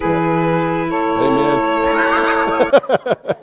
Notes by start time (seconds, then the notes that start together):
0.00 E3 E4 G#4 B4
0.89 A3 A4 C#5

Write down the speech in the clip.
that. Amen.